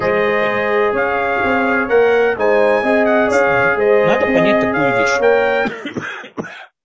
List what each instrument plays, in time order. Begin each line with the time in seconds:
0.00 tuba G#3, trombone G#4, horn C5, trumpet D#5
0.92 tuba C#4, horn C#5, trumpet F5
1.43 tuba C4
1.88 tuba A#3, trombone A#4, trumpet F#5
2.36 tuba G#3, trombone D#4, horn C5, trumpet G#5
2.82 tuba C4, trombone G#4, horn D#5
3.05 trumpet F#5
3.28 tuba C#4, horn C#5, trumpet F5
3.75 tuba G#3, horn C5, trumpet D#5
4.25 tuba C4, horn D#5
4.73 tuba C#4, horn C#5, trumpet F5
5.19 tuba A#3, trombone A#4, trumpet G5